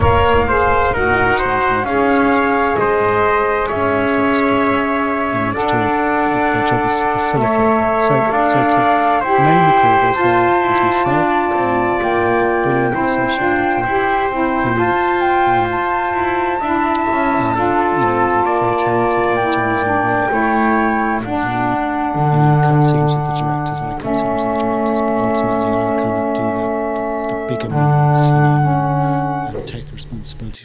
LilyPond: <<
  \new Staff \with { instrumentName = "flute" } { \time 4/4 \tempo 4 = 65 f''4 fis''4 f''4 dis''4 | e''2 fis''2 | e''4 f''4 g''4 a''4~ | a''4 g''2. |
a''8 g''8 a''2.~ | a''4 g''2 fis''4~ | fis''2 e''2~ | e''2 fis''2 | }
  \new Staff \with { instrumentName = "trumpet" } { \time 4/4 cis''8 c''8 ais'8 c''8 cis''4 c''4 | cis''2 d''2 | cis''4 d''4 c''2 | d''2 c''2~ |
c''2 e''4 a'4 | d''2 cis''4 a'4~ | a'1~ | a'1 | }
  \new Staff \with { instrumentName = "saxophone" } { \time 4/4 ais'8 gis'8 fis'4 gis'2~ | gis'2 a'2~ | a'2 g'4 f'4~ | f'2 e'8 f'8 g'8 e'8 |
f'2 e'4 f'4~ | f'4 e'8 d'8 e'4 d'4~ | d'2 cis'2~ | cis'2 d'4 cis'4 | }
  \new Staff \with { instrumentName = "double bass" } { \time 4/4 ais4 dis'4 cis'4 gis4 | cis'2 d'2 | a4 d'4 e'4 f'8 e'8 | d'8 c'8 ais4 c'8 d'8 e'8 c'8 |
f'4. e'8 d'8 cis'8 d'8 c'8 | ais2 a4 d'4 | d2 a2~ | a2 d2 | }
>>